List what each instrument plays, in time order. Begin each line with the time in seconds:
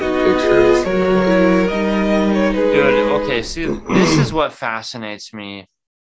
0.00 cello B3, viola D#4, violin F#4 D#5
0.40 viola F4, violin G#4
0.84 cello F#3, viola F#4, violin A#4 C#5
1.26 viola E4
1.67 cello G3, viola D#4, violin D#5
2.33 violin C#5
2.53 cello G#3, violin G#4 B4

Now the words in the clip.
pictures you know like. Dude okay see this is what fascinates me